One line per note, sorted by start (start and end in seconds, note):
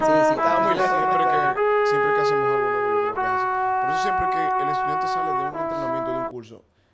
0.00 0.37 D#4
0.37 0.77 E4
0.78 1.56 F#4
1.56 3.14 G#4
3.16 5.53 F#4
5.53 6.31 E4